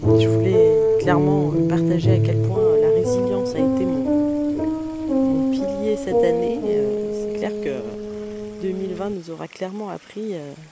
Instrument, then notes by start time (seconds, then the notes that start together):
tuba
0.03 A2
0.51 A3
1.03 D3
1.51 E3
2.02 A2
2.54 A3
3.03 B3
3.56 C4
4.05 D4
4.58 D#4
5.08 C4
5.58 C#4
6.10 A#3
6.61 G#3